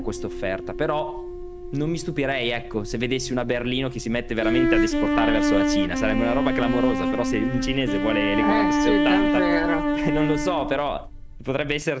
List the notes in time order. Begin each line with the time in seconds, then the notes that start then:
0.00 F4
4.42 E4
4.90 D4
5.90 C4
7.85 D4